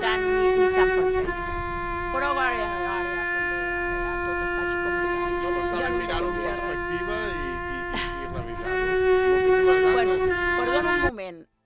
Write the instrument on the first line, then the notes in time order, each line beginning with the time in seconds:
cello
0.00 F#4
1.26 F4
8.65 F#4
10.29 F4